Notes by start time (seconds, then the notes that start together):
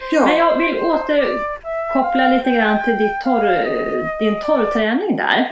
0.00 C5
1.17 D5
1.63 E5
2.02 F5
2.43 G5
3.24 F5
3.64 D#5
4.43 D5